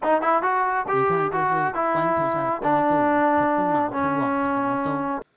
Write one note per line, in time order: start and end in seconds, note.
0.03 0.21 D#4
0.21 0.42 E4
0.42 0.86 F#4
0.88 1.31 G4
1.32 1.74 F#4
1.74 2.61 E4
2.63 3.91 D4
3.91 5.22 C#4